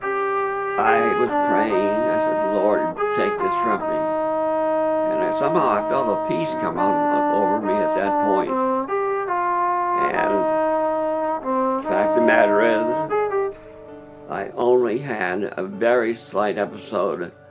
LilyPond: \new Staff \with { instrumentName = "trombone" } { \time 4/4 \tempo 4 = 142 g'2 gis'4 d'4 | dis'2. gis'4 | f'4 dis'2.~ | dis'1 |
d'2 dis'4 d'4 | c'4 g'4 f'2 | dis'2. c'4 | dis'2. gis'8 g'8 | }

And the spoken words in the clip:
I was praying. I said, "Lord, take this from me." And I, somehow I felt a peace come out over me at that point. And Fact of the matter is, I only had a very slight episode